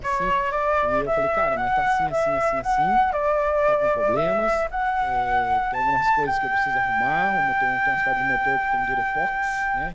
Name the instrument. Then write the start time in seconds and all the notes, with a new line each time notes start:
flute
0.03 C#5
0.51 D5
1.06 E5
1.57 F#5
2.10 E5
2.63 F#5
3.12 D5
4.15 E5
4.71 F#5
5.73 A5
6.26 G5